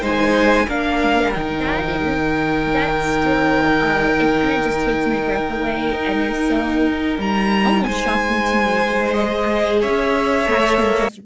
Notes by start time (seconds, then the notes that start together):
0.00 G#3 D#4 C5 G#5
0.68 A#3 D4 A#4 F5
1.32 D#3 D#4 G5
5.89 D#4
7.18 G3 A#5
7.83 G#3 C5 G#5
9.13 G#4 D#5
9.80 C#4 C#5 E5
10.45 A3 A4
10.78 A#3